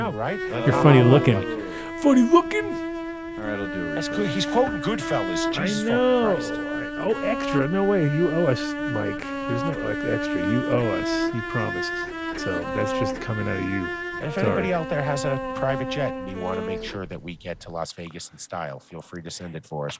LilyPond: \new Staff \with { instrumentName = "cello" } { \time 4/4 \tempo 4 = 114 gis'8 fis'8 e'4. dis'8 e'4~ | e'2~ e'8 d'4.~ | d'4. e'4 d'4.~ | d'4. cis'4 d'4.~ |
d'4. cis'4 d'4.~ | d'8 e'4 f'4. e'8 d'8 | c'4 f'2 ais4 | c'2. a4 | }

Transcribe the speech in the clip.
know, right? Like, You're funny oh, like- looking. Funny looking. All right, I'll do a That's refresh. good. He's quoting Goodfellas. Jesus I fucking Christ. know. I, oh, extra. No way. You owe us, Mike. There's no extra. You owe us. You promised. So that's just coming out of you. And if Sorry. anybody out there has a private jet and you want to make sure that we get to Las Vegas in style, feel free to send it for us.